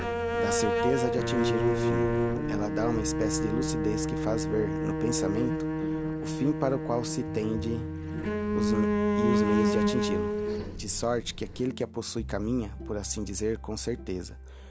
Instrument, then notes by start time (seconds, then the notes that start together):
cello
0.00 A#3
1.18 A#2
2.35 D#3
8.24 G#3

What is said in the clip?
da certeza de atingir um fim. Ela dá uma espécie de lucidez que faz ver no pensamento o fim para o qual se tende os, e os meios de atingi-lo, de sorte que aquele que a possui caminha, por assim dizer, com certeza.